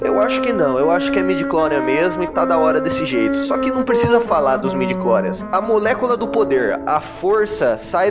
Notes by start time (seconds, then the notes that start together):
0.00 C4
0.77 C#4
1.55 D#4
2.33 C4
3.10 C#4
3.47 C4
3.87 A#3
4.24 G#3
4.62 F#3
5.37 G#3
6.16 C#3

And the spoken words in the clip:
Eu acho que não. Eu acho que é midi-chlorian mesmo e tá da hora desse jeito. Só que não precisa falar dos midi-chlorians. A molécula do poder, a força sai